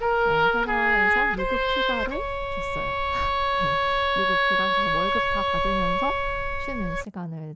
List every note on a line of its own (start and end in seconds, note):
0.00 0.66 A#4
0.66 1.37 G#4
1.37 2.08 C5
2.10 7.04 C#5